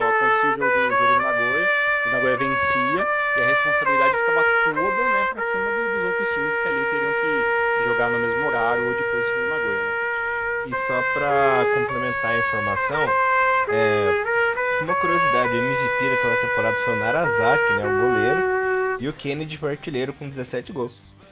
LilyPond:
\new Staff \with { instrumentName = "trumpet" } { \time 4/4 \tempo 4 = 101 a'4 b'8 cis''8 d''2 | cis''4 d''4. c''8 ais'4 | c''4 ais'2.~ | ais'1~ |
ais'2 c''4 gis'4 | cis''4. c''16 ais'16 c''4 gis'4 | ais'8 b'8 cis''4 b'2~ | b'4 ais'4 fis'2 | }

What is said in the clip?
Acontecia o jogo do jogo do Nagoya, o Nagoya vencia e a responsabilidade ficava toda, né, para cima do, dos outros times que ali teriam que, que, jogar no mesmo horário ou depois do time do Nagoya, né? E só para complementar a informação, é, uma curiosidade, o MVP daquela temporada foi o Narazaki, né, o goleiro. E o Kennedy foi artilheiro com 17 gols.